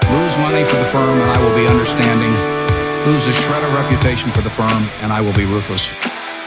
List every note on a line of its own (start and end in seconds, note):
0.00 0.45 B3
0.00 0.47 D4
0.00 0.26 B4
0.00 0.46 G5
0.26 0.48 C#5
0.46 0.92 G3
0.46 0.92 B3
0.46 0.93 D5
0.46 0.95 F#5
0.92 1.37 G#3
0.92 1.84 E4
0.92 1.38 B4
0.92 1.14 E5
1.14 1.37 D5
1.38 1.83 A3
1.38 4.09 A4
1.38 1.83 C#5
1.83 4.09 D3
1.83 4.12 F#4
1.83 4.09 D5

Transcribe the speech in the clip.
Lose money for the firm and I will be understanding. Lose a shred of reputation for the firm and I will be ruthless.